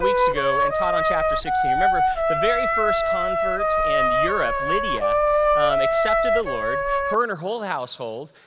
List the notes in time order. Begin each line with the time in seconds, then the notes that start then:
0.00 B4
0.34 C#5
0.69 D#5
1.44 F#5
2.15 E5
3.57 D#5
4.27 C#5
5.00 D5
5.69 E5
6.44 C#5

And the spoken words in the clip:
weeks ago and taught on chapter 16. Remember, the very first convert in Europe, Lydia, um, accepted the Lord, her and her whole household.